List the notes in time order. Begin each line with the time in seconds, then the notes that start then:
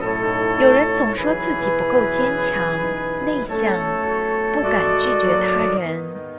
0.00 A2 E4 A4 C#5
1.16 E3 G#4 B4
3.48 A3 A4 C#5
4.61 G#3 F#4 D5
5.23 F#3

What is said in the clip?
有人总说自己不够坚强、内向，不敢拒绝他人，